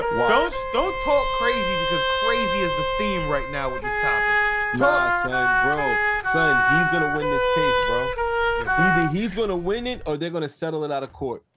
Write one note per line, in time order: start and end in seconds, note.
0.00 0.48 A#4
0.51 3.82 C5
3.82 4.78 G#4
4.79 5.27 F4
5.31 5.76 F#4
5.76 6.23 G#4
6.23 7.19 F#4
7.20 8.16 B4
8.16 8.64 A#4
8.65 9.13 F#4